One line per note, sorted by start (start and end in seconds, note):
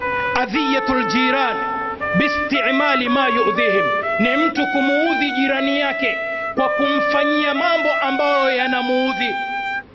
0.00 0.50 B4
0.54 1.99 A4
1.99 2.50 D5
2.53 3.03 E5
3.05 3.55 C#5
3.55 4.02 D5
4.02 4.52 E5
4.55 5.05 F#5
5.05 5.28 G5
5.28 5.53 F#5
5.55 6.56 E5
6.56 7.54 D5
7.54 8.04 E5
8.04 8.55 F#5
8.57 9.83 G5